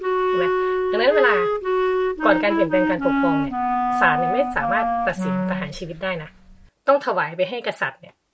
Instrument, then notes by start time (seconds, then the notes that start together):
clarinet
0.00 F#4
1.06 G#4
1.61 F#4
2.15 D#4
2.45 E4
2.67 D#4
2.97 C#4
3.48 B3
4.57 A#3
5.14 F#3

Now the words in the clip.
ใช่ไหมดังนั้นเวลาก่อนการเปลี่ยนแปลงการปกครองเนี่ยศาลเนี่ยไม่สามารถตัดสินประหารชีวิตได้นะต้องถวายไปให้กษัตริย์เนี่ย